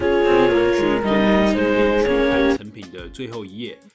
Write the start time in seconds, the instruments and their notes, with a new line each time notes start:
0.00 cello C#4, viola F4, horn G#4, clarinet C#5
0.25 cello C4
0.51 cello A#3, horn A#4
0.76 cello G#3
1.02 cello G3, viola D#4, clarinet D#5
1.53 cello G#3, horn G#4, clarinet C5
2.03 cello A#3, viola C#4, clarinet C#5
2.33 horn G4